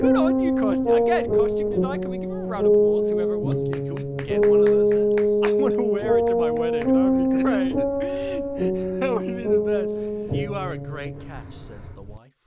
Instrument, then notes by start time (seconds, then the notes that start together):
tuba
0.00 C4
0.85 A#3
1.29 G#3
1.75 F#3
2.58 G#3
3.42 C#3
4.29 G#3
6.04 A#3
6.85 C4
7.73 C#4
8.58 F#3
9.44 G#3
10.30 C#3